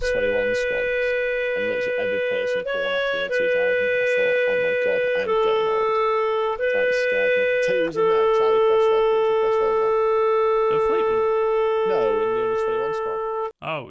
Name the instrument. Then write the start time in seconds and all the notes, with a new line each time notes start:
clarinet
0.01 B4
2.65 C#5
3.29 B4
5.26 A4
6.58 B4
7.94 A4